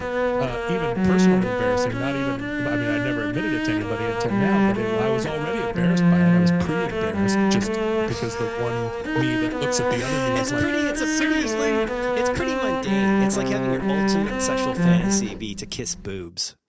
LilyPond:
\new Staff \with { instrumentName = "cello" } { \time 4/4 \tempo 4 = 126 b4 ais4 fis4 b4 | cis'4 d'2 dis'4 | ais4 g4 a4 ais4 | f2 ais8 a8 g4 |
a4 ais2 dis'4 | b4 c'4 d'4 dis'4 | a4 b4 c'4 g4 | c4 g4 c'4 f8 g8 | }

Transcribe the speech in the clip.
uh, even personally embarrassing. Not even, I mean, I never admitted it to anybody until now, but it, I was already embarrassed by it. I was pre embarrassed just because the one me that looks at the other me It's is like, pretty. It's a pretty. seriously? It's pretty mundane. It's like having your ultimate sexual fantasy be to kiss boobs.